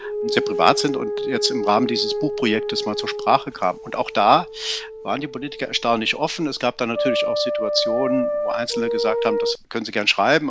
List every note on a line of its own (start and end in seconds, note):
0.00 3.48 G#4
3.48 6.94 A4
6.94 8.68 D5
8.70 9.55 A#4